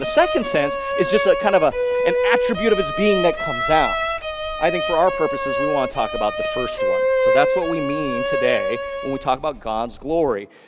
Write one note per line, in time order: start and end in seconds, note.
0.00 0.41 D#5
0.41 1.68 C#5
1.71 2.54 B4
2.54 3.36 D#5
3.36 4.20 E5
4.21 5.06 D#5
5.06 5.91 C#5
5.94 6.77 D#5
6.77 7.61 C5
7.61 9.30 C#5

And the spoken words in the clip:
The second sense is just a kind of a, an attribute of his being that comes out. I think for our purposes, we want to talk about the first one. So that's what we mean today when we talk about God's glory,